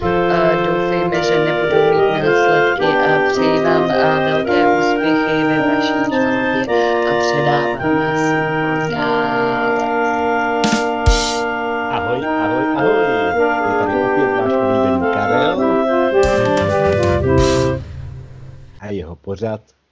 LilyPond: <<
  \new Staff \with { instrumentName = "clarinet" } { \time 4/4 \tempo 4 = 108 c''2 d''4. dis''8 | f''4 g''4 dis''2 | f''4 g''2 a''4 | ais''2 g''2 |
f''1~ | f''2 g''4 f''4~ | f''4 g''4 e''4 f''4 | e''4 d''2 c''4 | }
  \new Staff \with { instrumentName = "clarinet" } { \time 4/4 a'2 ais'2 | c''4 g'2 c''4 | ais'2. c''4 | d''2 ais'2~ |
ais'1~ | ais'2. c''4 | ais'8 gis'8 g'2 a'4 | g'8 c''4. b'4 g'4 | }
  \new Staff \with { instrumentName = "saxophone" } { \time 4/4 f'2. g'4 | f'4 d'4 dis'8 f'8 g'4 | f'4 dis'2. | f'2 dis'2 |
d'1~ | d'2 dis'2 | d'2 c'4. d'8 | e'8 f'8 g'8 d'8 g'8 f'8 e'4 | }
  \new Staff \with { instrumentName = "tuba" } { \time 4/4 f2 ais4 a8 g8 | a4 b4 c'2 | d'4 dis'4 d'4 c'4 | ais2 dis2 |
ais1~ | ais2 dis'4 a4 | ais4 b4 c'4 a8 b8 | c'4 g2 c4 | }
>>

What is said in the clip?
a doufejme, že nebudou mít následky a přeji vám a velké úspěchy ve vaší žalobě a předávám slovo dál. Ahoj, ahoj, ahoj. Je tady opět váš oblíbený Karel a jeho pořad